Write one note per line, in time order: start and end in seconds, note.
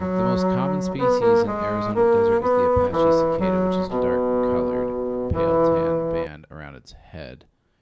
0.00 0.95 F#3
0.98 1.20 B3
1.20 1.44 A#3
1.46 1.94 G#3
1.94 2.41 A#3
2.41 2.89 B3
2.91 3.39 E3
3.39 3.87 F#3
3.88 5.32 B2
5.32 6.27 E3